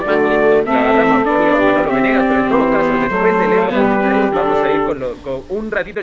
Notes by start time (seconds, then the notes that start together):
0.00 D3 A3 F#4 D5
0.65 A3 C4 A4 E5
1.24 B3 D4 D5
1.55 G4
1.88 C4 E5
2.18 D5
2.50 E3 C5
2.78 B3
3.09 F#3 A3 A4
3.69 G3 B3 G4 B4
4.01 C4
4.32 D3 D4 A4